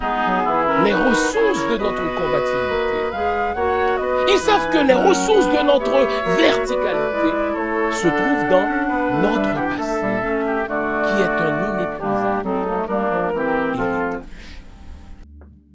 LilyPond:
<<
  \new Staff \with { instrumentName = "flute" } { \time 4/4 \tempo 4 = 135 gis'4. ais'8 b'4 cis''4 | dis''2. f''4 | fis''4 dis''4 gis''4 fis''4~ | fis''4 e''2 d''4~ |
d''4 cis''4 fis''2~ | fis''4 e''8 fis''16 g''16 e''2 | d''2. g'4 | a'4 ais'2 a'4 | }
  \new Staff \with { instrumentName = "oboe" } { \time 4/4 dis'4 e'4 fis'4 gis'8 ais'8 | b'1 | cis''4 b'2 ais'4 | b'4 cis''2 b'4~ |
b'4 a'2. | b'4. g'8 a'4. g'8 | fis'2. d'4 | dis'4 d'4 g'4 f'4 | }
  \new Staff \with { instrumentName = "clarinet" } { \time 4/4 b4. cis'8 dis'4 e'4 | fis'2. gis'4 | fis'2 e'8 dis'8 cis'4 | d'4 g'4 fis'2 |
e'2 d'2~ | d'2. cis'4 | a2. ais4 | c'8 ais16 a16 ais4 c'2 | }
  \new Staff \with { instrumentName = "bassoon" } { \time 4/4 gis8 fis8 e4 dis4 cis4 | b,4 b4 ais4 gis4 | ais4 b4 e4 fis4 | b2 ais4 b8 a8 |
gis4 a4 d4 d'8 cis'8 | b8 a8 g8 e8 a8 g8 a4 | d2. g4 | fis4 g8 f8 e4 f4 | }
>>